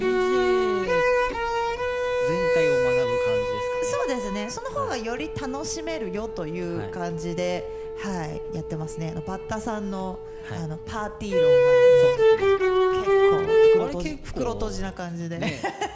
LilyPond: \new Staff \with { instrumentName = "violin" } { \time 4/4 \tempo 4 = 138 fis'2 b'4 ais'4 | b'1~ | b'2~ b'8 a'4.~ | a'1~ |
a'1~ | a'1~ | a'2 b'2 | a'8 g'8 fis'4 g'4 a'4 | }